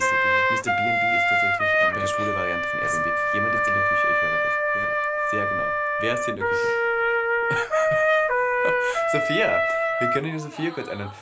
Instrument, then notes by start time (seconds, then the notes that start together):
trumpet
0.00 C5
0.66 F5
1.59 D#5
1.91 D5
6.40 A#4
7.70 D#5
8.29 B4
8.94 E5